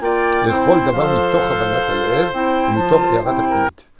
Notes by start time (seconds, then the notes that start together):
0.00 A#3 F4 D5 G5
0.47 C4 E4 C5
0.92 F3 A4 F5
1.86 F4
2.33 C4 E4 G5
2.75 F3 F4 A5
3.22 C3 E4 G5
3.49 A#4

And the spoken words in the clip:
Les chol davar mitoch havanat lev, ou mitor et apnimit.